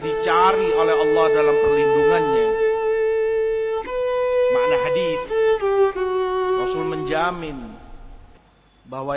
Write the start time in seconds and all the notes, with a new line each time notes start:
0.00 A4
3.85 B4
5.28 A4
5.60 G4
5.95 F#4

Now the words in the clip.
dicari oleh Allah dalam perlindungannya. Makna hadis Rasul menjamin bahwa